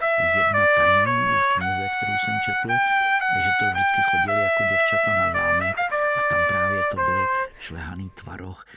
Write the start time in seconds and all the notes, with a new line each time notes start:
0.00 E5
0.53 D5
1.05 C#5
1.60 F#5
2.68 G5
3.20 F#5
3.74 G5
4.27 E5
5.34 D5
5.60 E5
5.76 F5
5.90 D5
6.96 C5